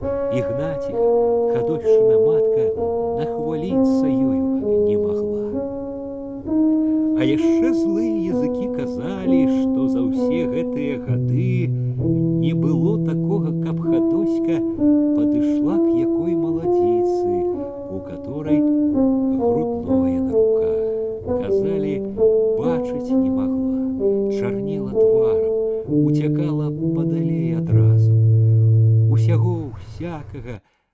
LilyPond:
\new Staff \with { instrumentName = "tuba" } { \time 4/4 \tempo 4 = 65 cis'4 ais4 a4 ais4 | c'4 gis4 cis'4 dis'4 | e'4 b4 c'4 b4 | b,4 e2 e'4 |
d'4 e'4 f'4 cis'4 | d'8 c'8 ais8 c'8 a4 b16 g8. | a8 b8 c'4 g4 a4 | d4 e4 a,2 | }